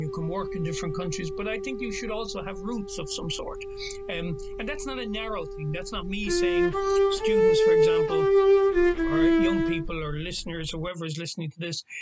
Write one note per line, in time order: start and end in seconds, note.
0.00 6.27 G4
6.27 6.72 F4
6.72 7.17 G4
7.20 8.08 A4
8.08 8.72 G4
8.72 8.95 F4
8.96 9.85 E4